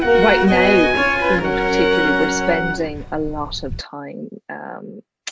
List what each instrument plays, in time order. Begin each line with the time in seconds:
0.00 tuba A#3, cello F#4, violin A#4, oboe F#5
0.47 tuba B3, violin D#5, oboe G#5
0.96 tuba C#4, cello F4, violin C#5
1.20 violin B4
1.38 tuba F#3, cello C#4, violin A#4, oboe F#5